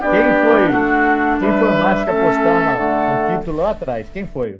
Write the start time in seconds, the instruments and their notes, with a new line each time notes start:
0.00 bassoon B3, clarinet D4, oboe G4, flute D5
0.67 bassoon A3, oboe F#4, flute F#5
1.39 bassoon G3, oboe B4, flute E5
2.06 bassoon A3, clarinet C#4, oboe A4
2.74 bassoon D3, clarinet A3, flute F#5